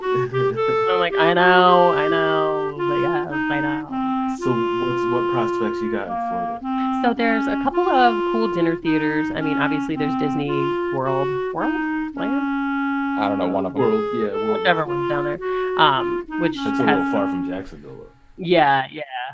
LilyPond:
\new Staff \with { instrumentName = "clarinet" } { \time 4/4 \tempo 4 = 109 fis'8 g'8 a'4 g'8 fis'8 g'4~ | g'4 f'4 dis'4 c'4 | f'2. ais4 | c'4 cis'4 f'2 |
dis'4 cis'4 c'4 f'4 | fis'4 dis'4 cis'2~ | cis'4 gis'4 a'4 f'4 | fis'4 f'8 dis'8 cis'2 | }